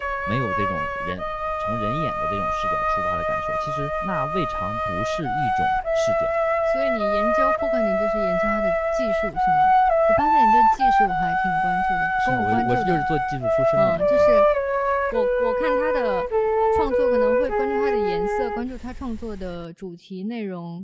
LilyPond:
\new Staff \with { instrumentName = "flute" } { \time 4/4 \tempo 4 = 103 cis''2 dis''2~ | dis''1~ | dis''4 fis''4 e''2 | dis''4 e''2. |
fis''4 e''8 a''4 g''8 fis''4~ | fis''2. e''4 | d''4 cis''4 b'2 | a'4 b'4 gis'2 | }